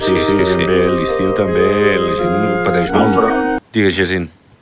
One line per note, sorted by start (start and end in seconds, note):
0.00 0.36 D#4
0.00 1.44 G4
0.00 0.72 A#4
0.00 2.17 D#5
0.36 0.71 C#4
0.71 1.07 C4
0.71 2.90 C5
1.07 1.43 A#3
1.44 1.79 G#3
1.44 2.88 G#4
1.79 2.15 G3
2.17 2.87 F3
2.17 2.86 F5
2.86 3.23 A#3
2.86 3.25 C#4
2.86 3.58 A#4
2.86 3.58 F#5
3.25 3.58 C4
3.25 3.58 D#4